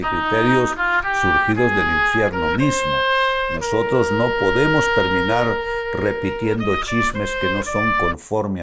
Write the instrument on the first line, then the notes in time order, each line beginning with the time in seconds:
oboe
0.02 D#4
0.76 F4
1.03 G4
1.55 G#4
2.32 A#4
2.58 C5
3.60 A#4
6.59 D#5
6.87 D5
7.14 C5
7.65 D5